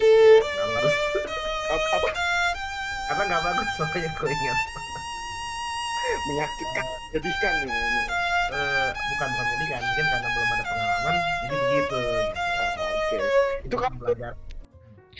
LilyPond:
\new Staff \with { instrumentName = "violin" } { \time 4/4 \tempo 4 = 141 a'4 d''2 dis''4~ | dis''4 f''4 g''2~ | g''2 a''4 ais''4~ | ais''1~ |
ais''4 g''4 gis''4 f''4 | g''4 gis''2 g''4 | gis''4 f''2 cis''4 | dis''4 f''4 dis''4 cis''4 | }